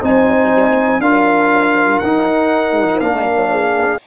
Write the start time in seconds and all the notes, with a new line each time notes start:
0.00 C4 D#4 C5 G#5
0.99 D4 F4 A#4 F5
1.99 D#4 F#5
2.99 A#3 D4 F5
3.50 G#4